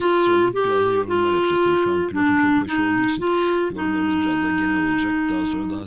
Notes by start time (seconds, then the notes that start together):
0.00 F4
0.52 G4
1.07 F4
2.12 D4
2.65 D#4
3.18 F4
3.75 D#4